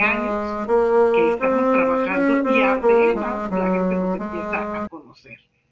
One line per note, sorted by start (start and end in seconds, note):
0.00 0.67 G#3
0.67 1.37 A#3
1.39 2.09 C4
2.09 2.43 C#4
2.43 2.78 C4
2.81 3.14 A#3
3.14 3.49 G#3
3.50 4.18 F#3
4.18 4.87 G#3